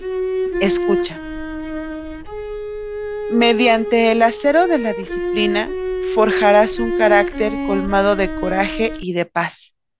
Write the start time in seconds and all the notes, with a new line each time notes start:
0.00 F#4
0.51 F4
1.09 D#4
2.25 G#4
4.49 A#4
5.08 F4
5.65 F#4
6.75 F4
7.32 C#4
7.88 D#4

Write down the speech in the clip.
Escucha. Mediante el acero de la disciplina, forjarás un carácter colmado de coraje y de paz.